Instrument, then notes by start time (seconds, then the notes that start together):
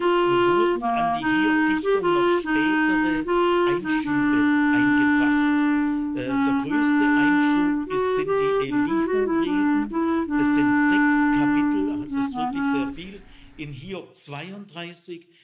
clarinet
0.00 F4
0.80 A#3
1.20 D#4
1.82 G4
2.01 F4
2.43 D#4
3.24 F4
3.81 D#4
4.03 D4
6.25 C#4
6.67 D4
7.86 F#4
8.25 G4
8.67 D4
8.86 E4
9.06 F#4
9.25 E4
9.45 D4
9.90 E4
10.26 D4
12.07 C#4
12.30 B3
12.50 C#4